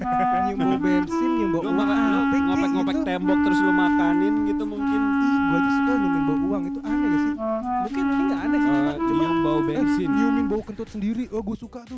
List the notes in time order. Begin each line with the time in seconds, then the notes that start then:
0.00 B3
0.53 C4
0.78 D4
1.06 E4
1.61 C#4
3.19 D4
4.74 C#4
6.83 D4
7.35 A3
7.61 B3
7.89 C#4
8.40 D4
8.95 E4
9.74 D4
10.00 C#4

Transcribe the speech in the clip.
nyium bau bensin, nyium bau lu uang maka, lu ngopek-ngopek gitu. tembok terus lu makanin gitu mungkin. Ih, gua aja suka nyiumin bau uang itu aneh gak sih? Mungkin ini nggak aneh sih, Eh, cuma cuma nyium bau bensin. Eh, nyiumin bau kentut sendiri. Oh, gue suka tuh.